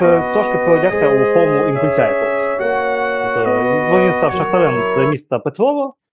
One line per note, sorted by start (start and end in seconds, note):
0.00 0.89 B3
0.00 0.87 F#4
0.00 0.86 B4
0.00 1.72 D#5
0.89 1.72 G#3
0.89 2.57 G#4
0.89 1.75 C5
1.72 2.57 C#4
1.72 3.44 C#5
1.72 2.59 E5
2.57 3.45 A#3
2.57 4.72 F#4
2.57 3.45 F#5
3.44 4.30 B3
3.44 4.30 B4
3.44 4.29 D#5
4.29 5.13 F#3
4.29 5.13 A#4
4.29 5.13 C#5
4.72 5.13 E4